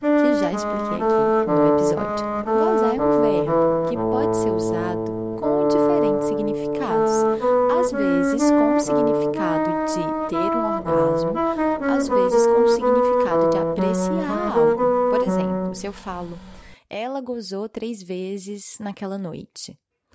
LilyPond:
\new Staff \with { instrumentName = "bassoon" } { \time 4/4 \tempo 4 = 122 d'4 gis4 a4 d4 | gis4 a4 d4 e4 | a,2. d4~ | d2 a4 b4 |
cis'4 d'4 d4 dis'4~ | dis'4 e'4 e4 e'8 dis'8 | cis'8 b8 ais4 b4 e4 | fis4 gis8 ais8 b4 fis4 | }